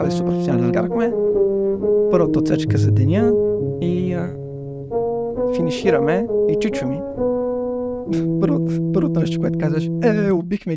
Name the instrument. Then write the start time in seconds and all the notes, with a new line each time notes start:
tuba
0.00 F3
0.90 A#3
1.11 G#3
1.34 G3
1.81 G#3
2.23 D#3
2.66 G#2
3.15 G#3
3.59 C#3
4.91 A#3
5.36 B3
5.82 A#3
6.27 G#3
6.71 C#4
7.17 B3
8.06 E3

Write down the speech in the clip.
да е супер. Сега Мгм. карахме първата отсечка за деня и а, финишираме и чучо ми. Първото, първото нещо, което казваш, е, убихме